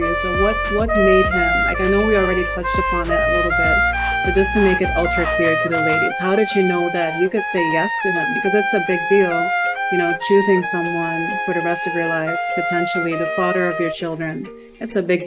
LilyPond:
\new Staff \with { instrumentName = "trumpet" } { \time 4/4 \tempo 4 = 137 d''2 dis''4 f''4 | d''2 c''4 dis''4 | f''4 g''4 gis''4 g''8 f''8 | dis''4 f''4 g''2~ |
g''8. gis''8 ais''4 gis''4 g''8.~ | g''16 gis''4 f''4 g''4 ais''8.~ | ais''16 gis''2.~ gis''8. | f''2 dis''2 | }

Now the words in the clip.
you? So what what made him? Like I know we already touched upon it a little bit, but just to make it ultra clear to the ladies, how did you know that you could say yes to him? Because it's a big deal, you know, choosing someone for the rest of your lives, potentially the father of your children. It's a big